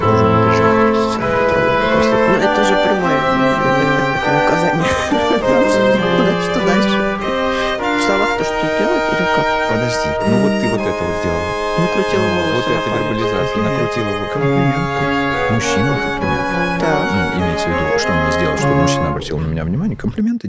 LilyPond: <<
  \new Staff \with { instrumentName = "violin" } { \time 4/4 \tempo 4 = 100 a'2 b'4 c''4 | d''4 e''4 g''2 | dis''8 d''8 c''4 d''2 | dis''4 f''4 g''2~ |
g''4 ais''4 gis''2~ | gis''2 dis''2 | f''2 fis''4 gis''4 | fis''4 dis''8 cis''8 dis''4 cis''4 | }
  \new Staff \with { instrumentName = "oboe" } { \time 4/4 e'2 b'4. a'8 | g'1~ | g'4 c''2 b'4 | c''4 ais'2.~ |
ais'2 c''2~ | c''1 | cis''2. b'4 | ais'4 gis'2. | }
  \new Staff \with { instrumentName = "trombone" } { \time 4/4 c'2 e'2 | d'4 c'2 d'4 | c'8 d'8 dis'4 gis'4 g'4~ | g'4 f'4 dis'2~ |
dis'1~ | dis'2 gis'2~ | gis'2 cis'2~ | cis'4. c'16 ais16 c'4 f'4 | }
  \new Staff \with { instrumentName = "double bass" } { \time 4/4 a,4 a4 gis4 a4 | b4 c'2 b4 | c'8 ais8 gis8 g8 f4 g4 | c'4 d'4 dis'2~ |
dis'4 g4 gis2~ | gis1 | cis4 cis'8 b8 ais8 gis8 fis8 f8 | fis4 gis2 cis4 | }
>>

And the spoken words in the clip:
дружу, не переживай. Просто все, я трогаю, не просто так. Но это уже прямое э, указание. Да, Ну, Куда, что дальше? В словах-то что сделать или как? Подожди. Ну вот ты вот это вот сделала. Накрутила Ну, волосы Вот на это палец. вербализация. Комплимент. Накрутила его. Комплименты. Мужчинам комплименты. Так, Ну, имеется в виду, что мне сделать, чтобы мужчина обратил на меня внимание? Комплименты